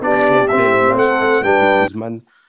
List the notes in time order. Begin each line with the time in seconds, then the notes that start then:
0.00 B3 D4 G4 D5
0.47 C4 E5
0.95 A3 A4 F#5
1.42 G3 D4 B4 G5